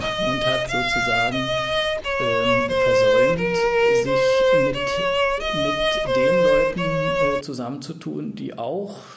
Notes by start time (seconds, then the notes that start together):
0.00 D#5
0.67 F5
1.31 D#5
2.03 C#5
2.68 C5
3.37 A#4
4.05 C5
4.73 C#5
5.40 D#5
6.06 C5
6.77 C#5